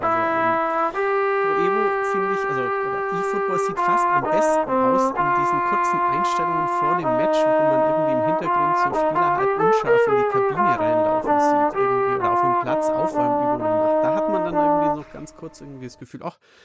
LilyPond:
\new Staff \with { instrumentName = "trombone" } { \time 4/4 \tempo 4 = 128 e'2 g'2~ | g'1 | f'4 dis'4 c'4 f'4~ | f'2. dis'4~ |
dis'2 f'4 dis'8 f'8 | g'8 a'8 ais'8 gis'8 g'8 f'8 dis'4 | d'4 g'4 f'4 dis'4 | d'4 dis'2 d'4 | }